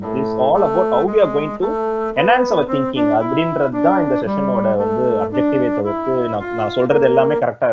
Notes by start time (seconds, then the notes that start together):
0.01 A2
0.53 A3
1.05 G#3
1.60 A3
2.15 B3
2.67 C4
2.94 D4
3.19 E4
3.72 D4
4.25 G3
4.77 A3
5.30 D4
5.84 E4
6.39 F4
6.89 A#3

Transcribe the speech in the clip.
This all about how we are going to enhance our thinking அப்படின்றது தான் இந்த செஷனோட வந்து அப்ஜெக்டிவே தவிர்த்து நான் நான் சொல்றது எல்லாமே கரெக்டாக